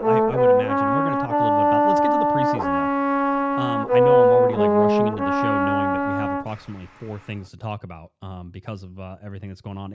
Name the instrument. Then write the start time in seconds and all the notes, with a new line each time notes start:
trombone
0.00 A3
0.33 B3
0.66 C#4
1.29 D4
2.62 C#4
3.87 B3
4.55 G#3
5.17 C#4